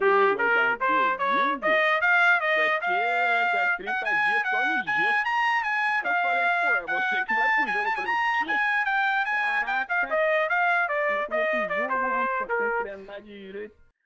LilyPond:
\new Staff \with { instrumentName = "trumpet" } { \time 4/4 \tempo 4 = 149 g'4 ais'4 c''4 cis''4 | dis''4 f''4 dis''4 f''4~ | f''4. fis''8 gis''4 fis''4 | gis''4 ais''4 gis''4 f''4~ |
f''4 fis''4 a''4 gis''8 a''16 gis''16 | ais''4 gis''4 g''4 gis''4 | g''8 f''8 dis''4 f''4 d''4 | dis''4 d''8 c''4. ais'4 | }